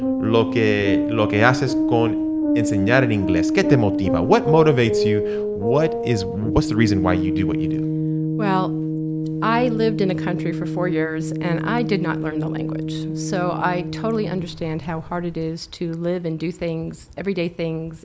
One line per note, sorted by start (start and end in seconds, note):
0.00 0.80 C4
0.84 1.64 D4
1.67 2.41 D#4
2.41 3.19 D4
3.19 3.59 D#4
3.63 4.03 D4
4.04 4.43 C4
4.43 4.83 A#3
4.83 5.60 G#3
5.60 6.40 A#3
6.43 14.43 D#3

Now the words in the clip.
lo que, lo que haces con enseñar en inglés? ¿Qué te motiva? What motivates you? What is, what's the reason why you do what you do? Well, I lived in a country for four years and I did not learn the language. So I totally understand how hard it is to live and do things, everyday things,